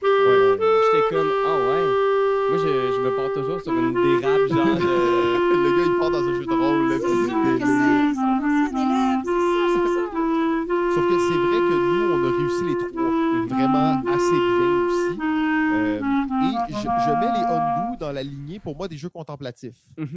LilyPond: \new Staff \with { instrumentName = "clarinet" } { \time 4/4 \tempo 4 = 107 g'4 a'4 g'2~ | g'2~ g'8 e'8 f'8 g'8 | e'8 f'2. e'8~ | e'8 f'8 e'8 d'4 c'8 d'8 c'8~ |
c'8 f'4. e'4 f'4~ | f'2. e'4 | c'4 f'2 dis'4~ | dis'8 cis'8 c'8 ais16 gis16 ais2 | }